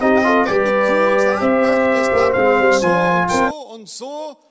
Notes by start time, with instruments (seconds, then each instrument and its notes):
0.00 tuba C4, trombone D#4, horn G4, trumpet D#5
0.23 trombone F4, horn A4
0.46 tuba G3, trombone G4, horn B4, trumpet D5
1.40 tuba C4, horn C5, trumpet E5
2.12 tuba A#3
2.32 tuba G#3, trombone C4, trumpet F5
2.59 tuba G3
2.81 tuba F3, trombone F4, trumpet G#5
3.28 tuba C4, horn A#4, trumpet G5